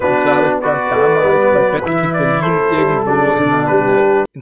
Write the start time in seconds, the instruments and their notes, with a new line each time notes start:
0.00 tuba B3, trombone D4, horn F#4, trumpet B4
0.61 trombone F#4, horn B4, trumpet D5
0.93 tuba A3
1.19 tuba G3, trombone B3
1.50 tuba F#3
1.84 tuba E3, trombone E4, trumpet E5
2.13 trumpet D5
2.41 tuba A3, horn A4, trumpet C5
2.76 tuba G3
3.05 tuba F#3, trombone D4, trumpet D5
3.36 tuba D3
3.66 tuba G3, horn G4, trumpet B4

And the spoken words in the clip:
Und zwar habe ich dann damals bei Battlefield Berlin irgendwo in einer, in einer, in